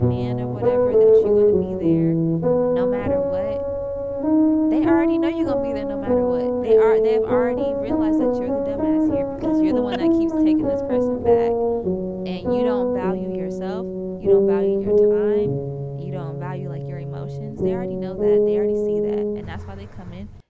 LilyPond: \new Staff \with { instrumentName = "tuba" } { \time 4/4 \tempo 4 = 99 b,4 b8 a8 gis8 fis8 e4 | b4 cis'2 dis'4 | e'4 cis'4 b4 a4 | b8 cis'8 dis'8 b8 cis'8 dis'8 cis'8 dis'8 |
b8 e'8 dis'8 cis'8 b8 ais4 fis8~ | fis8 b4 fis2 g8~ | g8 gis4 cis2~ cis8~ | cis4 fis4 gis2 | }